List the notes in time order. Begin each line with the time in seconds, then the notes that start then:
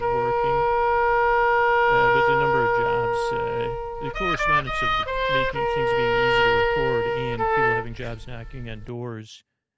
0.00 A#4
4.14 D#5
4.38 D5
4.66 D#5
5.06 C5
5.54 A#4
7.38 A4